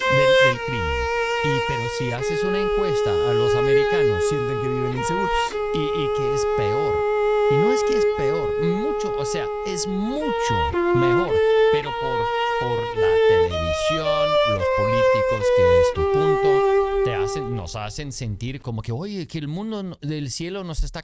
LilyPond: \new Staff \with { instrumentName = "violin" } { \time 4/4 \tempo 4 = 109 c''4 ais'2. | gis'1~ | gis'4 ais'4 gis'2~ | gis'1~ |
gis'2~ gis'8 ais'4 f'8~ | f'8 a'4 ais'2 a'8~ | a'8 dis''4 d''4 c''4. | b'4 g'2. | }